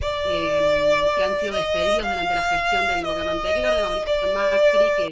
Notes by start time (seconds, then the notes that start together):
0.01 D5
1.51 D#5
2.02 F5
3.03 D#5
4.06 D5